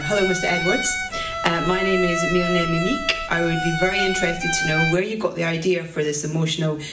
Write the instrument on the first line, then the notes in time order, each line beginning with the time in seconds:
violin
0.00 F#5
1.11 E5
3.32 F#5
4.40 G5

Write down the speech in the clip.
Hello, Mr. Edwards. Uh, my name is Mirne Mimik. I would be very interested to know where you got the idea for this emotional,